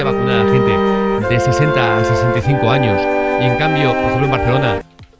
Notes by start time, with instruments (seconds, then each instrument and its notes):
0.00 cello G3, horn G4, flute A#4, oboe D#5
1.21 cello A3, horn F4, flute C5, oboe F5
2.42 cello B3, horn D4, flute G4, oboe G5
3.61 cello C4, horn D#4
4.22 cello A#3, horn D4